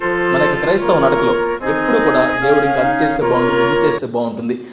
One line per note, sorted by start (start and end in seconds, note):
0.00 0.80 F3
0.00 1.60 F4
0.00 0.80 A4
0.00 0.79 C5
0.79 1.59 A#3
0.79 1.61 A#4
0.79 1.59 C#5
1.59 2.39 C4
1.59 2.37 D#4
1.59 3.20 G#4
1.59 2.40 D#5
2.37 2.77 C#4
2.37 3.20 C#4
2.37 3.21 F5
2.78 3.18 D#4
3.20 3.99 A#3
3.20 3.99 F4
3.20 3.99 A#4
3.20 3.99 C#5